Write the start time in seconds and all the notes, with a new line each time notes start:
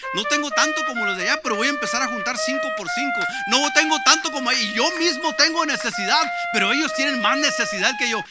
0.02 C5
0.23 D5
0.50 D#5
0.94 F5
1.18 D#5
1.44 D5
2.35 D#5
2.86 F5
3.32 G5
4.25 D#5
5.91 F5
6.86 D#5
7.77 G#5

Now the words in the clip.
No tengo tanto como los de allá, pero voy a empezar a juntar 5 por 5. No tengo tanto como ahí. Yo mismo tengo necesidad, pero ellos tienen más necesidad que yo.